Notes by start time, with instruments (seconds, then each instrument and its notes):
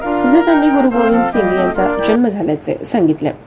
0.00 bassoon D4, clarinet F4, oboe A#4, flute F5
0.45 bassoon D#4, clarinet D#4, flute G5
0.70 clarinet D4
0.89 bassoon A3, clarinet C4, oboe C5, flute F5
1.10 bassoon F3, oboe A4
1.31 bassoon G3, clarinet A#3, oboe G4, flute D#5
1.52 bassoon A3, clarinet C4
1.74 bassoon A#3, clarinet D4, oboe F4, flute D5
1.98 clarinet E4, oboe G4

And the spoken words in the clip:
तिथे त्यांनी गुरु गोविंद सिंग यांचा जन्म झाल्याचे सांगितले.